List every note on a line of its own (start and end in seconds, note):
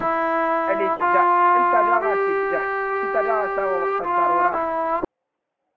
0.00 1.00 E4
1.00 2.01 F4
2.01 4.03 G4
4.03 4.52 F4
4.52 5.03 E4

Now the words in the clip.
الإجزاء. أنت داغا سجدة. أنت داغا ساوى وقت الدار وراحس